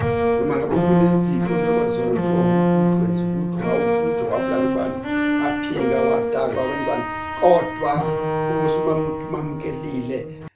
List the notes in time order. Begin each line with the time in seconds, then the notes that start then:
0.00 A#3
0.74 F3
1.46 A#3
2.16 F3
3.62 A#3
4.33 C4
5.04 D4
5.79 A#3
6.54 D#4
7.95 D#3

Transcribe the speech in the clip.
noma ngabe ubuneziko bekwazona kuthiwa ukuthi wenza ukuthi wawukuthi wabulala ubani waphinga wataka wenzani. Kodwa uma usumamkelile